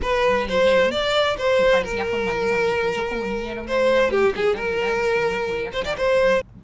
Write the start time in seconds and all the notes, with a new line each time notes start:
0.01 B4
0.48 C5
0.91 D5
1.38 C5
1.83 A#4
3.67 C5
4.11 G4
4.36 G#4
4.56 A#4
5.72 C5
5.84 D5
5.97 C5